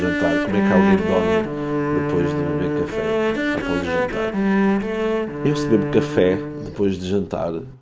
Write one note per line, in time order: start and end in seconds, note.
0.00 0.48 D4
0.50 0.98 G3
0.98 1.44 A3
1.44 2.88 D3
2.91 3.35 A3
3.35 3.59 D4
3.61 3.84 C#4
3.84 4.08 B3
4.11 4.33 A3
4.33 4.81 G3
4.81 5.27 A3
5.27 6.71 D3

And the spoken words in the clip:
jantar, como é que alguém dorme depois de beber café após o jantar. Eu se bebo café depois de jantar,